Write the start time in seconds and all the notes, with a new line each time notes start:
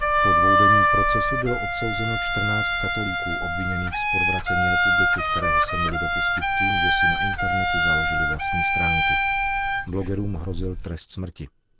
0.00 D5
1.45 F5
3.91 G#5
4.45 F5
5.17 D#5
5.41 D5
5.66 D#5
5.91 F5
6.40 G5
7.37 F5
8.38 G5